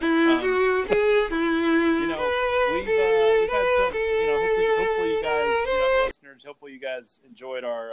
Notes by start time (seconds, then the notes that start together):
0.01 E4
0.41 F#4
0.88 G#4
1.30 E4
2.16 B4
2.86 A4
3.48 B4
3.92 A4
5.22 A#4
5.65 C5